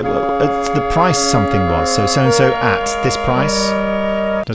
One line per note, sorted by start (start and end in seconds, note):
0.00 1.11 C#3
0.00 2.22 G#4
0.00 4.44 C#5
0.00 3.35 F5
1.11 1.65 C#4
1.65 2.20 C4
2.22 2.78 A#3
2.22 4.44 A#4
2.79 3.34 G#3
3.34 4.44 G3
3.34 4.44 D#5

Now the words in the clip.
well, uh, the price something was. So so and so at this price. Da,